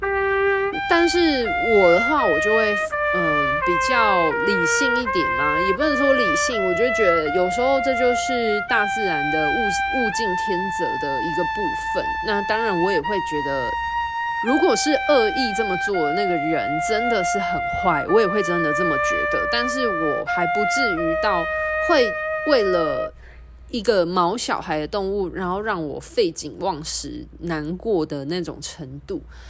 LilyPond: \new Staff \with { instrumentName = "trumpet" } { \time 4/4 \tempo 4 = 83 g'4 g''4 f''4 dis''4 | d''4 c''4 ais'4 c''4 | d''4 e''4 f''2 | g''2 a''2~ |
a''2 ais''2 | g''2 f''2~ | f''4 d''2. | f''4 dis''2. | }